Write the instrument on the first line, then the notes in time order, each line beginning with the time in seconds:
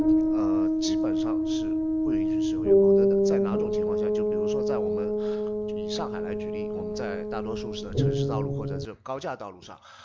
tuba
0.00 D#4
2.64 G3
3.51 G#3
7.97 C#3